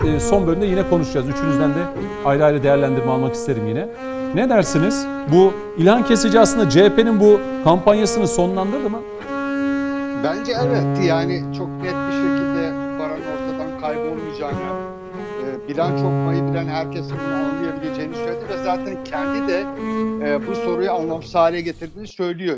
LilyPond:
\new Staff \with { instrumentName = "double bass" } { \time 4/4 \tempo 4 = 91 ais4 c'4 cis'4 gis4 | ais2 c'4 cis'4 | gis4 cis'2 c'4 | ais4 gis4 cis'2 |
cis2 cis'2 | c'4 ais8 gis8 fis4 gis4 | cis2 cis'4 c'8 ais8 | c'4 cis'4 a4 ais4 | }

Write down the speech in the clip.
E, son bölümde yine konuşacağız. Üçünüzden de ayrı ayrı değerlendirme almak isterim yine. Ne dersiniz? Bu İlhan Kesici aslında CHP'nin bu kampanyasını sonlandırdı mı? Bence evet yani çok net bir şekilde bu paranın ortadan kaybolmayacağını e, bilen çok mayı bilen herkesin bunu anlayabileceğini söyledi ve zaten kendi de e, bu soruyu anlamsız hale getirdiğini söylüyor.